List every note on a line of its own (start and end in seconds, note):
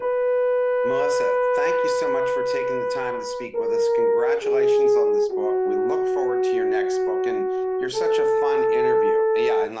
0.00 3.51 B4
3.53 4.42 A#4
4.42 5.29 G#4
5.29 7.93 F#4
7.93 9.69 A4